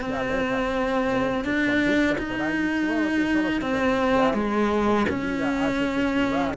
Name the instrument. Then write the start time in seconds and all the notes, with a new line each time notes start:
cello
0.00 C4
1.44 D4
2.18 D#4
3.61 C4
4.33 G#3
5.09 C#4